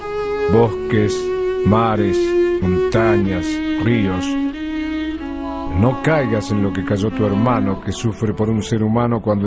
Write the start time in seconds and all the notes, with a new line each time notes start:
0.00 G#4
0.65 F#4
1.96 F4
2.63 F#4
2.91 F4
3.24 D#4
3.87 C#4
4.53 D#4
5.19 C#4
7.09 C4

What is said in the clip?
bosques, mares, montañas, ríos. No caigas en lo que cayó tu hermano que sufre por un ser humano cuando